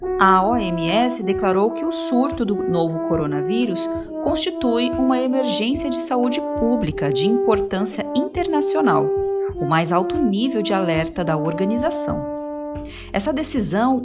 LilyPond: \new Staff \with { instrumentName = "horn" } { \time 4/4 \tempo 4 = 148 fis'4 e'2 fis'4 | e'2 fis'4 e'4 | fis'4 e'4 dis'4 e'4~ | e'4 d'4 e'4 d'4~ |
d'4 g'2 fis'8 d'8~ | d'8 g'2. f'8 | e'16 f'4~ f'16 e'2 d'8~ | d'1 | }